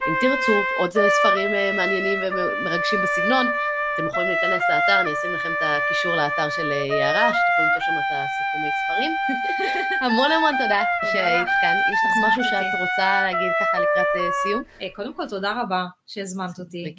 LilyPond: \new Staff \with { instrumentName = "trumpet" } { \time 4/4 \tempo 4 = 131 c''2 d''4 e''4~ | e''4 d''2.~ | d''4 e''4 f''4 d''4~ | d''2. dis''4 |
f''4 g''2.~ | g''2 a''4 g''8 f''8 | e''8 f''8 g''4 a''4 fis''4~ | fis''4 e''4 d''4 cis''4 | }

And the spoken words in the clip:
אם תרצו עוד אה, ספרים אה, מעניינים ומרגשים בסגנון, אתם יכולים להיכנס לאתר, אני אשים לכם את הקישור לאתר של אה, יערה, שתוכלו למצוא שם את הסיכומי ספרים. המון המון תודה שהיית כאן. יש לך משהו שאת. רוצה להגיד ככה לקראת אה, סיום? אה, קודם כל תודה רבה שהזמנת אותי.